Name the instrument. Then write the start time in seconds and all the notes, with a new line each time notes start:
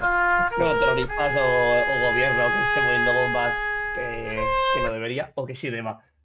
oboe
0.00 F4
0.51 A#4
1.08 G#4
4.35 C5